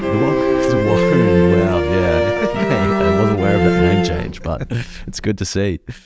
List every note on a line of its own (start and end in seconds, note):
0.00 0.85 C3
0.00 0.83 E4
0.00 0.85 G4
0.00 1.69 C5
0.83 1.70 F3
0.83 2.52 F4
0.83 1.68 A4
1.68 2.55 A#3
1.68 3.37 A#4
1.68 2.54 D5
2.54 3.39 G3
2.54 3.37 G4
2.54 3.37 E5
3.37 4.23 F3
3.37 4.21 F4
3.37 4.25 A4
3.37 4.21 F5